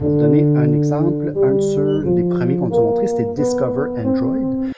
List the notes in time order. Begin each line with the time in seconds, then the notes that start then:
0.00 D3
1.33 G3
2.04 F3
2.70 A#3
3.37 B3
4.04 C4